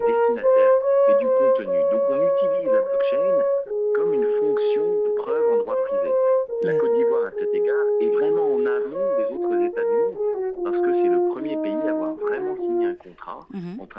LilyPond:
\new Staff \with { instrumentName = "horn" } { \time 4/4 \tempo 4 = 148 ais'4 c''4 cis''4 c''4 | cis''2~ cis''8 c''8 cis''4~ | cis''4 gis'2.~ | gis'4 ais'4 c''8 cis''8 c''4 |
ais'2 gis'2~ | gis'2 cis''4 f'4 | ais'4 gis'8 fis'8 f'2 | dis'2 gis'8 fis'8 f'4 | }